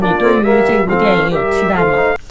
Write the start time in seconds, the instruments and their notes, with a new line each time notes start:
0.00 tuba A#3, trombone D4, horn F4, trumpet D5
0.21 tuba A3, trombone C4
0.41 tuba G3, trombone A#3, horn G4, trumpet E5
0.86 tuba F3, trombone C4, horn A4, trumpet F5
1.30 tuba G3, trombone G4, horn A#4, trumpet E5
1.74 tuba A3, trombone F4, horn C5, trumpet F5
1.96 trombone D#4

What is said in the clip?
你对于这部电影有期待吗？